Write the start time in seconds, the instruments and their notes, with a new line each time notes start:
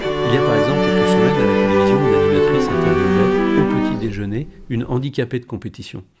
0.00 cello D3, viola D4, violin F#4 D5
0.68 cello F#3, violin A4
1.34 cello G3, violin B4
1.70 violin G4
1.98 cello D3, violin A4
2.34 violin F#4
2.51 viola C4
2.68 cello E3, viola B3, violin G4
2.97 cello F#3
3.34 cello G3, violin E4
3.66 violin D#4